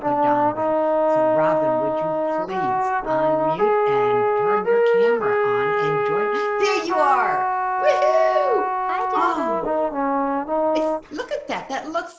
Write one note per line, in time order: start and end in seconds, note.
0.00 0.55 D4
0.55 2.48 D#4
2.48 3.03 F#4
3.04 3.58 D#4
3.58 4.64 G#4
4.64 5.19 A#4
5.20 6.85 G#4
6.89 9.36 F#4
9.36 9.63 E4
9.64 9.92 D#4
9.92 10.46 C#4
10.46 11.01 D#4